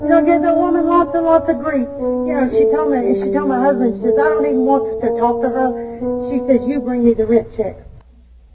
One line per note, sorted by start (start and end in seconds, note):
0.00 1.00 D4
1.00 1.99 C#4
1.99 2.49 B3
2.51 3.00 A3
3.00 4.00 G3
4.00 5.00 A3
5.00 6.00 A#3
6.00 7.00 B3